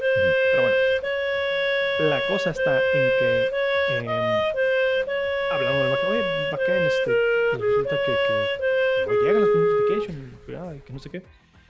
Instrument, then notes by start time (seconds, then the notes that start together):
clarinet
0.00 C5
1.02 C#5
2.55 C5
3.52 C#5
4.05 D#5
4.54 C5
5.06 C#5
6.57 C5
7.06 A#4
7.58 G#4
7.84 C#5
8.59 C5
9.06 G#4